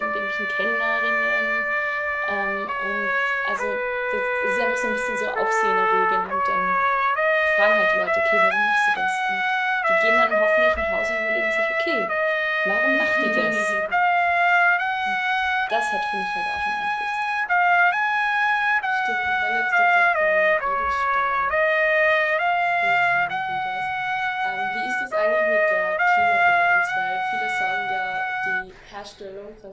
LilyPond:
\new Staff \with { instrumentName = "trumpet" } { \time 4/4 \tempo 4 = 67 d''2. cis''4 | b'2 a'4 cis''4 | dis''4 e''8 gis''8 fis''4 e''8 dis''8 | e''4. dis''2 f''8~ |
f''8 fis''4 gis''2 f''8 | gis''4 fis''4 f''8 dis''8 cis''4 | dis''4 f''4 fis''2 | dis''4 f''4 fis''2 | }